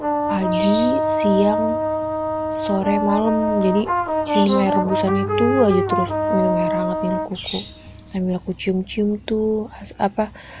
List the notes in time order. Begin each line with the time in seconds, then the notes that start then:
0.00 D4
0.40 D#4
2.82 D4
3.22 D#4
3.87 F4
4.07 D#4
4.27 D4
4.47 C4
4.65 D4
4.89 D#4
5.07 G4
5.28 G#4
5.68 G4
5.88 F4
6.09 D#4